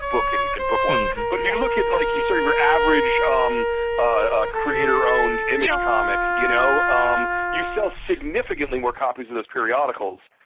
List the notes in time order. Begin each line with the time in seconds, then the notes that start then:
0.00 C#5
0.58 C5
1.16 A#4
4.53 A4
5.68 F4